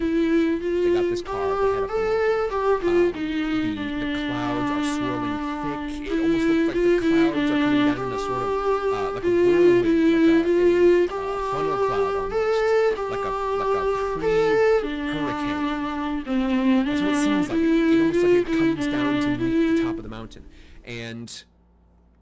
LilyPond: \new Staff \with { instrumentName = "viola" } { \time 4/4 \tempo 4 = 96 e'4 f'4 g'4 a'4 | g'8 f'8 dis'4 d'2~ | d'4.~ d'16 e'4 f'8 e'8 d'16~ | d'8. g'2 f'4 e'16~ |
e'8. f'4 g'2 a'16~ | a'8. g'2 a'4 d'16~ | d'2 c'4 d'4 | e'4 f'8 e'8 d'4 e'4 | }